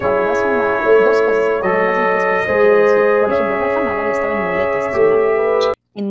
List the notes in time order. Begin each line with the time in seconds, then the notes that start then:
0.00 C#4 E4 G#4 C#5
0.82 A3 C#5
1.61 F#3 A4 D#5
2.46 G#3 G#4 C5
3.28 C#4 C#5 E5
4.92 A3 G4
5.36 B4